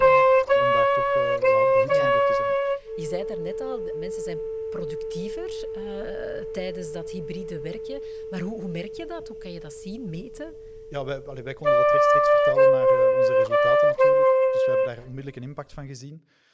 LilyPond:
\new Staff \with { instrumentName = "saxophone" } { \time 4/4 \tempo 4 = 129 c''4 cis''2 c''4 | cis''2 a'2~ | a'1~ | a'1~ |
a'1~ | a'1~ | a'4 d''2 c''4~ | c''4 d''4 c''2 | }